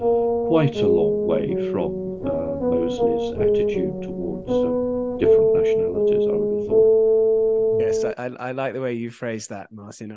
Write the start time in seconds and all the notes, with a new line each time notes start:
0.00 A#3
0.73 G#3
1.47 F#3
2.23 C#4
2.60 B3
2.97 A#3
3.36 G#3
3.72 F#3
4.47 B3
5.22 A3
5.93 G#3
6.68 A3